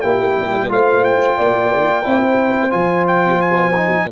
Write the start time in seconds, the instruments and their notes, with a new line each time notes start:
0.00 tuba A#3, trombone E4, horn G4, trumpet G5
0.37 tuba G3
0.68 tuba A3, trombone F4, horn C5, trumpet F5
1.04 trumpet G5
1.37 tuba A#3, horn D5
2.03 tuba C4, trombone E4, horn C5
2.70 tuba F3, trombone F4, trumpet G#5
3.07 trumpet G5
3.41 trumpet G#5
3.76 trombone D#4